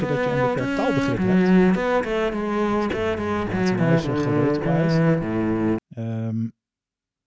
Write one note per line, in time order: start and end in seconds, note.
0.00 0.58 B3
0.58 1.16 C#4
1.17 1.75 F#3
1.75 2.03 B3
2.04 2.32 A3
2.32 2.90 G#3
2.93 3.17 A3
3.17 3.46 G#3
3.52 3.78 F#3
3.78 4.03 E3
4.03 4.60 D3
4.64 5.21 E3
5.21 5.78 A2